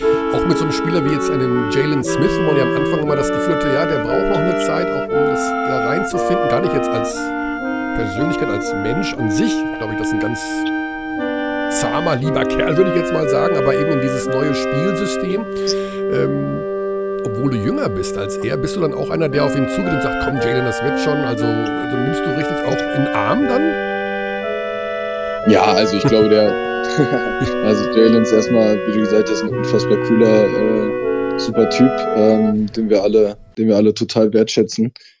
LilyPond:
<<
  \new Staff \with { instrumentName = "clarinet" } { \time 4/4 \tempo 4 = 59 a'2 cis''4 d''4 | e''4 f''4 d''8 dis''8 f''4~ | f''4 g''2. | dis''4 d''4 dis''4 d''4~ |
d''2. dis''8 f''8 | g''4 fis''2 g''4 | e''2 fis''4 d''4 | cis''4 b'2 e''4 | }
  \new Staff \with { instrumentName = "clarinet" } { \time 4/4 e'4 fis'4 g'4 a'4 | ais'4 a'4 f'4 ais'4~ | ais'2. d''4 | g'8 c''8 b'4 c''4 b'4~ |
b'2. c''4 | d''1~ | d''4 cis''2~ cis''8 b'8~ | b'8 ais'8 fis'2 b'8 a'8 | }
  \new Staff \with { instrumentName = "clarinet" } { \time 4/4 cis'4. d'8 e'4 d'4~ | d'4 c'4 ais8 c'8 d'8 dis'8 | f'8 d'8 dis'2 d'4 | dis'8 f'8 g'2.~ |
g'2.~ g'8 a'8 | ais'4 a'8 g'8 a'16 b'16 c''8 b'4~ | b'4 a'8 gis'8 fis'2~ | fis'8. e'16 dis'4. cis'8 b4 | }
  \new Staff \with { instrumentName = "tuba" } { \time 4/4 a8 gis8 fis4 e4 fis4 | g4 a4 ais4. c'8 | d'8 ais8 dis'2 b4 | c'4 g4 c'4 g4~ |
g2. c'4 | ais8 c'8 d'2 g4 | gis4 a4 ais4 b4 | fis4 b,4 b8 a8 gis4 | }
>>